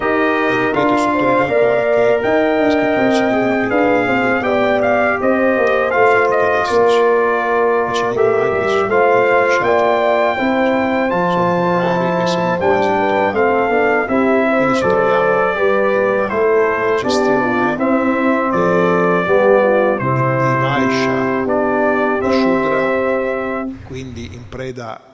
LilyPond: <<
  \new Staff \with { instrumentName = "trumpet" } { \time 4/4 \tempo 4 = 81 dis''4 f''2 g''4~ | g''4 f''4 g''8 f''8 dis''4 | f''8 dis''8 d''2 e''4 | f''4 g''2 a''4~ |
a''4 g''4 f''4 e''4 | d''2 c''4 d''4 | e''4 d''2 c''4~ | c''4 d''4 e''2 | }
  \new Staff \with { instrumentName = "horn" } { \time 4/4 ais'4. c''8 d''4 dis''4~ | dis''4 b'8 c''8 d''4 c''4~ | c''4 ais'2. | c''4 d''4 c''2~ |
c''4. b'8 a'4 g'8 c''8~ | c''4 b'4 a'4 g'8 f'8 | e'4 a'4 g'8 f'8 e'4 | g'1 | }
  \new Staff \with { instrumentName = "trombone" } { \time 4/4 g'4 f'4 ais'2~ | ais'8 gis'4. g'2 | f'2. g'4 | f'2 e'4 f'4 |
e'4 d'4 c'8 d'8 e'4 | a'4 g'4 e'4 d'4 | c'2 b4 c'4 | e'4 d'4 c'2 | }
  \new Staff \with { instrumentName = "tuba" } { \time 4/4 dis'4 d'4 ais4 dis'8 d'8 | c'4 d'8 c'8 b4 c'8 ais8 | a4 ais2 a8 g8 | a4 ais4 c'4 f4~ |
f4 g4 a8 b8 c'4 | fis4 g4 a4 b4 | c'4 f4 g4 c4 | c'4 b4 c'2 | }
>>